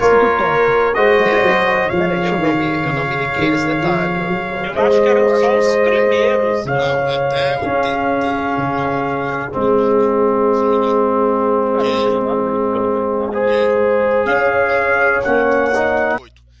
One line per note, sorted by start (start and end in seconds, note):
0.00 0.95 A#3
0.00 0.93 F4
0.00 0.96 A#4
0.00 0.94 C#5
0.94 1.42 G#3
0.94 1.90 F#4
0.94 1.88 C5
0.94 1.89 D#5
1.42 1.89 F#3
1.88 2.37 F3
1.88 7.62 G#4
1.88 4.74 C#5
1.88 4.75 F5
2.37 2.84 D#3
2.84 3.32 C#3
3.38 3.81 D#3
3.81 4.27 F3
4.27 4.75 F#3
4.75 6.64 G#3
4.75 6.66 C5
4.75 6.66 D#5
6.64 7.60 C#3
6.64 7.60 C#5
6.64 9.52 F5
7.60 9.51 C#4
7.60 8.57 C#4
7.60 13.32 G#4
8.57 9.52 C#3
9.51 14.25 G#3
9.51 13.32 C4
9.51 14.25 D#5
13.33 15.23 G#4
13.33 14.28 C5
14.25 15.20 C#4
14.25 16.18 C#5
14.25 15.21 F5
15.23 16.18 A#3
15.23 15.72 C#4
15.23 16.18 F#5
15.74 16.18 D#4